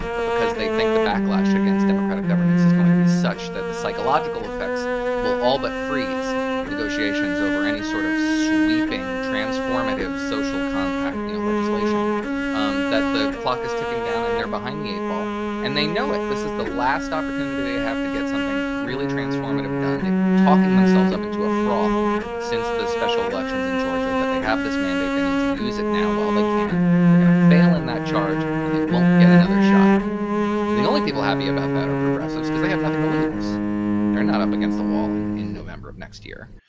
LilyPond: \new Staff \with { instrumentName = "cello" } { \time 4/4 \tempo 4 = 54 ais8 a8 g4 f4 ais4 | b4 c'4 d'4 dis'4 | c'4 cis'4 gis4 cis'4 | ais4 gis2 cis'4~ |
cis'4 cis4 fis4 gis4 | ais4 c'4 cis'4 gis4 | f4 dis4 f8 g8 gis4 | cis4 dis4 gis,2 | }